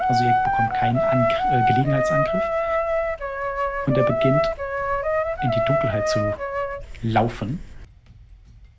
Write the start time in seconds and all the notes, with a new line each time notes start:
0.00 F#5
0.45 G5
0.69 F#5
0.94 E5
1.37 F#5
1.84 D#5
2.26 E5
3.19 C#5
3.88 D5
4.09 E5
4.57 C#5
5.02 D#5
5.24 E5
5.36 F#5
5.47 E5
5.90 D#5
6.37 C#5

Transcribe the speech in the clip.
Also ihr bekommt keinen Angr äh, Gelegenheitsangriff. Und er beginnt in die Dunkelheit zu laufen.